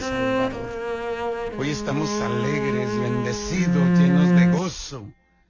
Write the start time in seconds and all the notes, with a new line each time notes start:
0.00 C4
0.51 A#3
1.51 G#3
3.57 F3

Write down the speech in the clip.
Salvador. Hoy estamos alegres, bendecidos, llenos de gozo,